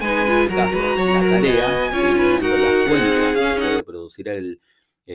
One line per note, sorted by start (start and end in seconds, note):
0.00 0.48 G#3
0.00 0.27 D#4
0.00 0.48 B4
0.00 0.48 G#5
0.27 0.50 F4
0.48 0.72 F#3
0.48 1.93 F#4
0.48 0.73 A#4
0.48 1.44 A#5
0.73 0.97 G#3
0.73 0.97 B4
0.97 1.44 F#3
0.97 1.21 C#5
1.21 1.44 A#4
1.44 1.92 B3
1.44 1.91 D#5
1.44 2.40 G#5
1.92 2.39 C#4
1.92 2.40 F4
1.92 2.15 C#5
2.17 2.41 B4
2.40 2.87 D#4
2.40 2.87 F#4
2.40 2.88 A#4
2.40 3.35 F#5
2.87 3.35 C4
2.87 3.35 D#4
2.87 3.80 G#4
3.35 3.80 C#4
3.35 3.57 C#4
3.35 3.58 F5
3.57 3.80 D#4
3.57 3.80 F#5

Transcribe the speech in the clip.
en este caso, la tarea, estoy eliminando la fuente donde se puede producir el,